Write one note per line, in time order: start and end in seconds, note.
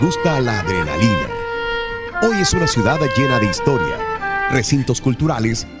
0.00 0.42 A#4
0.45 0.64 G#4
0.64 0.85 A#4
0.86 1.27 C5
1.28 2.11 A#4
2.12 2.29 F4
2.29 2.50 G4
2.51 2.72 A4
2.75 2.94 A#4
2.94 3.56 C5
3.56 3.97 A#4
3.97 4.18 A4
4.20 4.62 G4